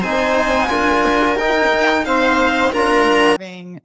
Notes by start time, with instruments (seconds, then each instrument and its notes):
0.00 cello C4, trombone D#4, viola C5, violin G#5
0.68 cello D4, trombone F4, viola A#4
1.36 cello D#4, trombone D#4, violin G5
2.05 trombone C4, viola C5, violin F5
2.72 cello D4, trombone F4, viola A#4, violin A#5